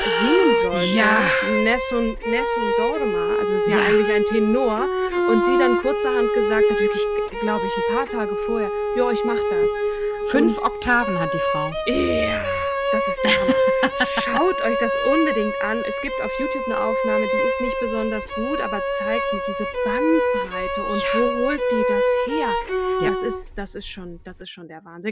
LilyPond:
\new Staff \with { instrumentName = "violin" } { \time 4/4 \tempo 4 = 82 ais'4 c''2 ais'4 | gis'2~ gis'8 fis'8 f'4 | gis'2 ais'4 gis'4~ | gis'2. cis''4 |
dis''4 cis''4 c''4 cis''4~ | cis''2 c''2~ | c''4 cis''2 b'4 | cis''4. b'4 ais'8 fis'4 | }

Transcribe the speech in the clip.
singen sollte, ja. Nessun, Nessun Dorma, also es ist ja. ja eigentlich ein Tenor, und sie dann kurzerhand gesagt hat, wirklich, glaube ich, ein paar Tage vorher, ja, ich mach das. Fünf und, Oktaven hat die Frau. Ja. Das ist der Hammer. Schaut euch das unbedingt an. Es gibt auf YouTube eine Aufnahme, die ist nicht besonders gut, aber zeigt mir diese Bandbreite und ja. wo holt die das her? Ja. Das ist, das ist schon, das ist schon der Wahnsinn.